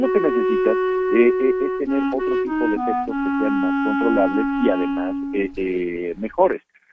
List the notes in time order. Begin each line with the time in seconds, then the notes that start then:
0.00 F#4
1.83 C#4
2.15 F#4
2.45 D#4
2.75 B3
3.06 C#4